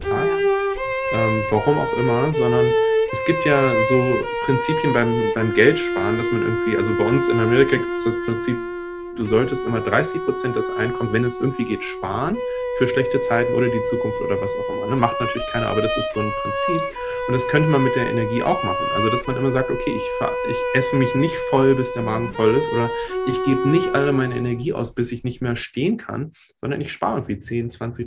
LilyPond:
\new Staff \with { instrumentName = "violin" } { \time 4/4 \tempo 4 = 78 g'4 c''4 ais'4 a'4 | c''4. ais'4 a'8 f'4~ | f'1 | fis'1 |
b'2.~ b'8 cis''8 | dis''4 cis''4 b'2 | cis''4 b'2.~ | b'4 ais'4 fis'2 | }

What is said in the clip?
Tag. Ja. Ähm, warum auch immer, sondern es gibt ja so Prinzipien beim, beim Geldsparen, dass man irgendwie, also bei uns in Amerika gibt es das Prinzip du solltest immer 30 Prozent des Einkommens, wenn es irgendwie geht, sparen für schlechte Zeiten oder die Zukunft oder was auch immer. Ne? Macht natürlich keiner, aber das ist so ein Prinzip. Und das könnte man mit der Energie auch machen. Also, dass man immer sagt, okay, ich, ich esse mich nicht voll, bis der Magen voll ist oder ich gebe nicht alle meine Energie aus, bis ich nicht mehr stehen kann, sondern ich spare irgendwie 10, 20,